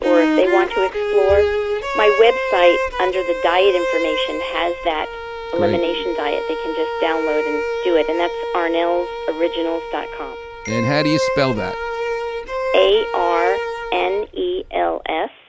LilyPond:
\new Staff \with { instrumentName = "violin" } { \time 4/4 \tempo 4 = 135 dis'4 f'8 ais'8 gis'2 | cis''4 c''4. b'8 c''4~ | c''2. ais'4~ | ais'1~ |
ais'1~ | ais'1 | c''2 ais'2 | c''4 ais'2. | }